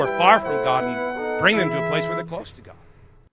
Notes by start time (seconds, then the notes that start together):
0.00 G3 E4 B4 G5
0.41 A3 C5 F#5
0.77 B3 B4
1.15 D#4 A4
1.52 E3 E4 G#4 E5